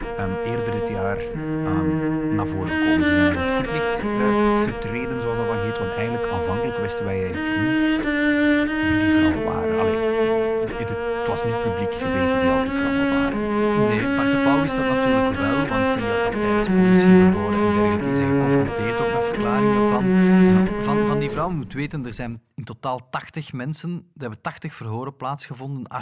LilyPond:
\new Staff \with { instrumentName = "cello" } { \time 4/4 \tempo 4 = 90 ais2 dis2 | dis'8 d'8 c'8 ais8 gis4 ais4~ | ais2. dis'4 | d'4 dis'4 a2 |
ais2 c'4 cis'4 | gis4 cis'4 c'4 cis'8 c'8 | ais8 gis8 fis4 gis4 cis4 | ais4 gis4 fis4 gis4 | }